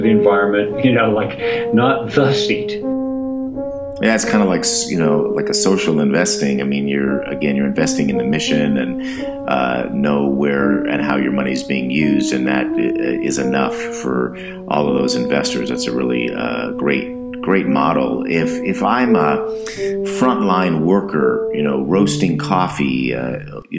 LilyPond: \new Staff \with { instrumentName = "tuba" } { \time 4/4 \tempo 4 = 85 gis4 cis'4 ais4 gis4 | c'4 cis'4 ais4 gis4~ | gis2 cis'4 c'8 ais8 | c'4 cis'2 d'4 |
cis'4 dis'4 e'4 ais4 | fis4 b2.~ | b4 c'4 b4 a4 | g2 a4 d4 | }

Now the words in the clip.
the environment. You know, like not the seat. Yeah, it's kind of like you know, like a social investing. I mean, you're again, you're investing in the mission and uh, know where and how your money is being used, and that is enough for all of those investors. That's a really uh, great, great model. If if I'm a frontline worker, you know, roasting coffee, uh, you